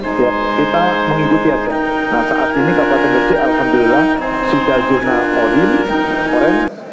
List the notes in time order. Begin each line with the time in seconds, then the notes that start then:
0.00 G#3 D#4 C5 G#5
1.70 D#4 A#4 G5
2.51 D4 F4 G#5
3.34 D#4 G5
4.18 C4 C5 G#5
5.03 D4 F4 A#4
5.85 D#4 G5
6.26 F4 G#5